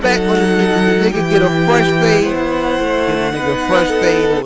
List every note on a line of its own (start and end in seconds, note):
0.00 1.14 F#3
0.00 1.13 D#4
0.00 1.11 A4
0.00 1.10 F#5
1.10 2.23 E3
1.10 3.31 E4
1.10 2.22 G4
1.10 2.21 G5
2.22 2.78 B3
2.22 3.33 C5
2.22 4.43 F#5
2.79 3.32 A3
3.31 4.43 B3
3.31 4.43 D#4
3.31 3.88 B4
3.88 4.43 A4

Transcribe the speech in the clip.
back on this niggas. The nigga get a fresh fade, get a nigga a fresh fade or